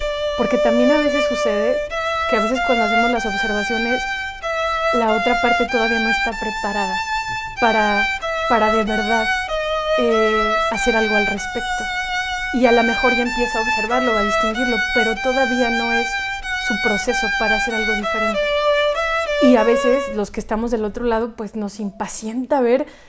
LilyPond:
\new Staff \with { instrumentName = "violin" } { \time 4/4 \tempo 4 = 95 d''2. e''4 | f''4 g''2 e''4 | f''4 g''4 a''2 | g''4 e''4 fis''4 dis''4 |
e''4 g''4 fis''2 | g''4 a''4 e''4 fis''4 | g''2 fis''4 g''4 | fis''8 e''8 d''4 e''8 d''8 cis''4 | }